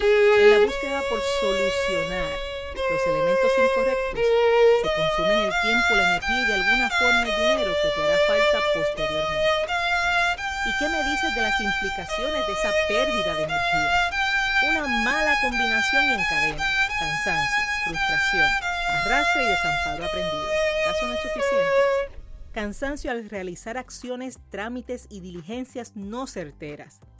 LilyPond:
\new Staff \with { instrumentName = "violin" } { \time 4/4 \tempo 4 = 87 gis'4 cis''2. | c''2 ais'4 dis''4 | f''4 g''4 f''8 dis''8 d''4~ | d''4 dis''4 f''4 g''4~ |
g''4. dis''2 f''8~ | f''8 g''4 gis''4 g''4 gis''8 | g''8 gis''4. g''4 f''4~ | f''4 dis''2 cis''4 | }